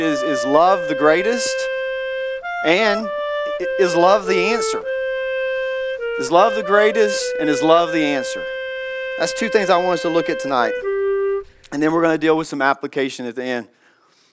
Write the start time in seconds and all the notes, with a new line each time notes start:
0.00 D5
0.64 C5
2.42 F5
2.75 E5
3.01 D5
3.59 C5
4.23 A4
4.82 C5
5.98 A#4
6.34 C5
6.62 D5
6.92 C5
7.20 B4
7.84 C5
10.57 B4
10.82 G4